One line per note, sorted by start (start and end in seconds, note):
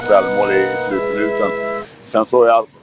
0.00 0.46 B3
0.00 0.92 D#4
0.00 1.85 B4
0.00 0.91 F#5
0.47 0.93 A#3
0.91 1.85 G#3
0.91 1.85 E4
0.91 1.83 E5